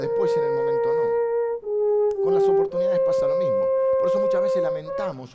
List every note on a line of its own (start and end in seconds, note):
0.00 1.61 A#4
1.62 2.14 G#4
2.14 2.68 G4
2.71 4.84 C5
4.84 5.11 C#5